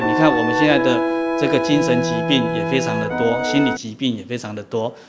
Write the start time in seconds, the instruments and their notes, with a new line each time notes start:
0.00 tuba D#4, trombone F#4, horn C5, trumpet A5
0.35 horn B4
0.67 tuba E4, trombone E4, trumpet G#5
1.71 tuba E3
3.09 tuba B3, trombone D#4, trumpet F#5
3.44 horn A4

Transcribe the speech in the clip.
你看我们现在的这个精神疾病也非常的多，心理疾病也非常的多。